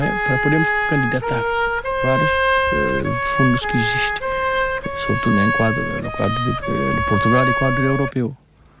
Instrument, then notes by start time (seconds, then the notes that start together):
oboe
0.00 G#4
1.21 A#4
1.84 C5
3.03 C#5
3.61 G#4
4.20 C5
4.82 C#5
6.02 D#5
6.61 C#5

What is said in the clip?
é? para podermos candidatar vários uh, fundos que existem, sobretudo no quadro, no quadro de, de Portugal e quadro europeu.